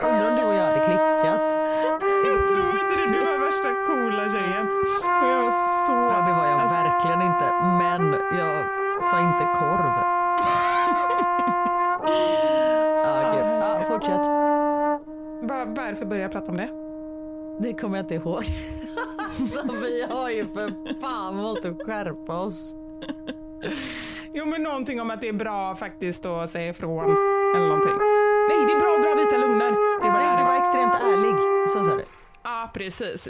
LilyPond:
\new Staff \with { instrumentName = "trombone" } { \time 4/4 \tempo 4 = 60 dis'2 g'2~ | g'4 f'2. | g'4 f'2. | dis'2 d'4 dis'4~ |
dis'1~ | dis'1~ | dis'2. g'4 | gis'2 f'4 g'4 | }